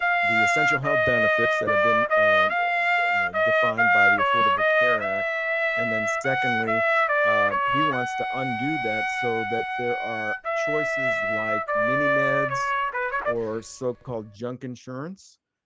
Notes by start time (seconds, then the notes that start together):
0.00 F5
0.83 D#5
1.66 D5
2.09 D#5
2.49 F5
3.33 D#5
3.77 F5
4.18 C#5
4.57 D#5
5.00 E5
6.23 F#5
6.66 E5
7.08 D5
7.50 C#5
7.92 F#5
10.44 E5
11.67 D5
12.49 C#5
12.93 B4
13.10 C#5
13.24 D5